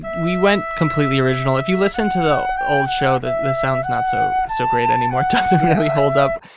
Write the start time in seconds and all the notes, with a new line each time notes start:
0.02 E5
1.93 F#5
2.57 G5
2.86 F#5
3.23 E5
3.82 F#5
4.48 A5
5.10 F#5
5.75 E5